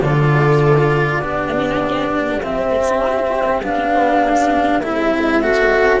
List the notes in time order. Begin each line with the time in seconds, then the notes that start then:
0.00 D3 F4 A4 D5
1.21 B3 D4 G4
2.41 C4 E5
3.61 B3 D4 F5
4.79 C4 E4 E5
5.42 F#4 A4